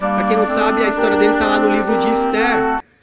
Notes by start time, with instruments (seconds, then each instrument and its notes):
0.00 bassoon G3, clarinet A#3, oboe D4, flute D5
0.46 bassoon A3, clarinet C4
0.92 bassoon A#3, clarinet D4, flute G4
1.39 bassoon C4
1.86 bassoon A#3, clarinet C4
2.33 bassoon A3, oboe F#4, flute A4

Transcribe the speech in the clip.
Para quem não sabe, a história dele está lá no livro de Esther.